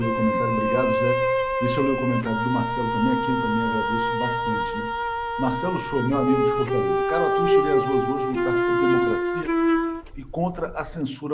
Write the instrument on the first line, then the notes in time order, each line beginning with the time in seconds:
violin
0.00 C5
2.24 A#4
6.11 G#4
6.68 G4
8.34 F4
9.46 E4